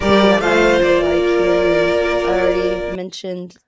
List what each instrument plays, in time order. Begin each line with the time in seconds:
0.00 cello G3, viola G4, violin A#4 D5
0.38 cello A3, viola F4, violin C5 F5
0.82 cello A#3, violin D5
1.03 violin A#4